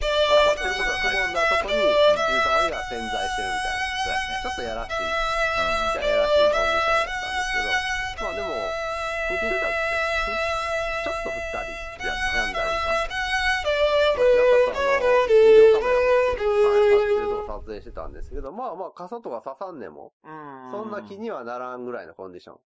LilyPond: \new Staff \with { instrumentName = "violin" } { \time 4/4 \tempo 4 = 110 d''4 fis''4. e''8 d''4 | e''4 fis''2.~ | fis''4 e''2 d''4 | e''4 fis''2 e''4~ |
e''1~ | e''2 fis''4 e''4 | fis''4 d''4 b'4 cis''8 b'8 | a'4 b'4 gis'2 | }